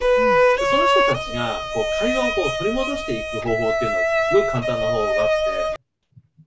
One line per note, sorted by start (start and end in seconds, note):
0.00 0.57 B4
0.57 1.14 C#5
1.14 3.45 D#5
3.47 4.61 E5
4.61 5.76 D#5